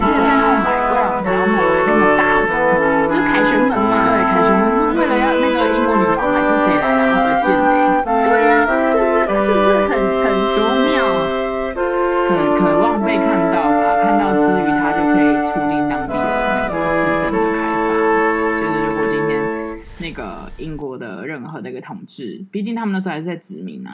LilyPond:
<<
  \new Staff \with { instrumentName = "flute" } { \time 4/4 \tempo 4 = 97 a'4 b'4 cis''4 d''8 cis''8 | b'8 a'8 b'4 a'2 | b'4 c''4 d''4 e''8 f''8 | g''4 f''4 e''4 d''4 |
e''2. c''4 | d''4 e''4 f''4 fis''4~ | fis''2 e''4 d''4 | cis''1 | }
  \new Staff \with { instrumentName = "oboe" } { \time 4/4 e'2 a'2~ | a'4 gis'4 e'2 | b'4. a'8 g'2~ | g'4 a'4 g'8 a'8 b'4 |
c''2. a'4~ | a'1~ | a'2 b'4 gis'4 | a'1 | }
  \new Staff \with { instrumentName = "clarinet" } { \time 4/4 cis'4 b4 fis'2 | b8 cis'8 d'4 c'2 | e'2 d'4 c'4 | d'4 c'8 d'8 e'8 f'8 g'4~ |
g'2. f'4~ | f'4 e'4 d'2~ | d'2 b4 e'4~ | e'1 | }
  \new Staff \with { instrumentName = "bassoon" } { \time 4/4 a4 gis4 fis8 e8 d4 | e2 a,4 a4 | gis4 a4 b4 c'4 | b4 a4 c'4 g4 |
c'2. f'4 | d'4 cis'4 d'4 d4 | d'2 gis4 e4 | a1 | }
>>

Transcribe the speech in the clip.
你还记得在孟买，未来我们谈到孟买那个大门，就是凯旋门嘛？对，凯旋门是为了要那个英国女皇还是谁来，然后而建的。对呀、啊，是不是？是不是很很奇妙？可能可能望被看到吧，看到之余，它就可以促进当地的那个市政的开发。就是如果今天那个英国的任何的一个统治，毕竟他们都还是在殖民啊。